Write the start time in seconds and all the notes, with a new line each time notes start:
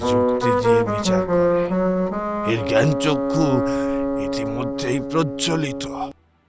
0.00 B2
0.40 B3
0.63 A#3
0.85 G#3
1.04 F#3
1.26 F3
1.69 F#3
2.10 G#3
2.54 C#3